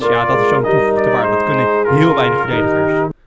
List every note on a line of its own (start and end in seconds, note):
0.00 0.31 A#3
0.00 0.63 F4
0.00 1.22 A#4
0.00 0.62 D5
0.31 0.62 G#3
0.63 1.25 G3
0.63 1.86 D#4
0.63 0.94 D#5
0.96 1.23 D5
1.22 1.87 G#3
1.22 2.45 G#4
1.22 1.84 C5
1.84 2.48 C#3
1.84 2.48 F4
1.84 3.08 A#4
2.48 3.10 D#3
2.48 3.10 D#4
2.48 3.10 G4